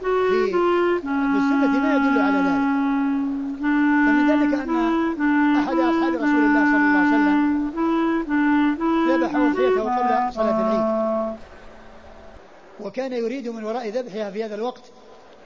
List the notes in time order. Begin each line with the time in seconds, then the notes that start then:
0.00 F#4
0.49 F4
1.01 C#4
3.59 D4
4.64 E4
5.15 D4
5.67 E4
6.18 D4
7.72 E4
8.25 D4
8.76 E4
9.29 D4
9.53 F#4
9.81 B3
10.33 A3